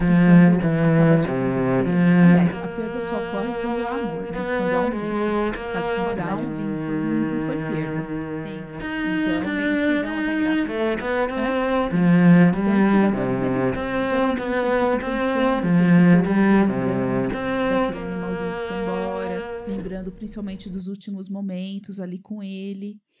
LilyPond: \new Staff \with { instrumentName = "cello" } { \time 4/4 \tempo 4 = 97 f4 e4 c4 f4 | ais2. b4 | gis4 ais4 dis2~ | dis2~ dis16 dis'4 d'8.~ |
d'16 dis'4 a8 b8 c'4 f8.~ | f16 g4 c4 c'4 b8.~ | b16 c'4 f4 g8. c4 | c'4 ais2. | }